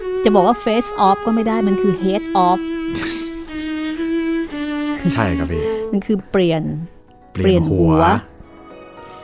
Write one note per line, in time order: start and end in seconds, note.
0.00 0.50 F#4
0.50 1.47 G#4
1.47 1.97 F#4
1.97 3.47 E4
3.48 3.96 D#4
3.96 4.46 E4
4.51 4.98 D4
4.98 5.48 C#4
5.49 5.99 A3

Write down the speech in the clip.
จะบอกว่า face off ก็ไม่ได้มันคือ head off ใช่ครับพี่ มันคือเปลี่ยนเปลี่ยนหัวเอ่อ